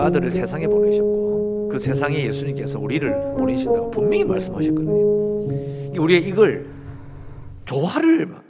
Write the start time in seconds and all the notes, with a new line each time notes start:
0.00 F3
0.32 F#3
0.60 G#3
1.85 C#3
3.05 C#4
3.35 C4
3.66 A#3
3.93 G#3
4.26 F#3
4.56 D#3
4.85 G#3
5.45 C#3